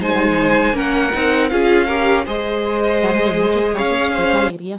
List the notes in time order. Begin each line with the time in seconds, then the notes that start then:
0.00 G#3 D#4 C5 G#5
0.73 A#3 C#4 A#4 F#5
1.13 C4 D#4
1.49 C#4 F4 G#4 F5
1.86 G4 A#4
2.25 G#3 G#4 C5 D#5
3.73 C#4 C#5 F5
4.13 C5